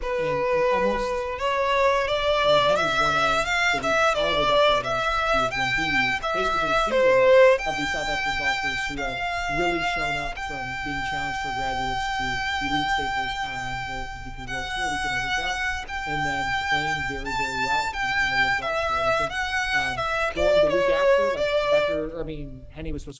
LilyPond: \new Staff \with { instrumentName = "violin" } { \time 4/4 \tempo 4 = 87 b'2 cis''4 d''4 | e''4 f''8 e''8 d''4 e''4 | g''4 e''4 c''4 g''4~ | g''4 f''2 g''4~ |
g''1~ | g''4 fis''2 g''4~ | g''4 a''4 g''4 e''4 | fis''4 e''8 d''8 cis''4 d''4 | }